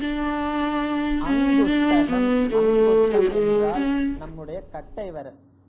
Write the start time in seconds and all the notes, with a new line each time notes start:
0.00 D4
1.25 C#4
1.66 D4
2.08 B3
2.51 A3
3.12 F#3 G#3
3.31 G#3
3.74 C#4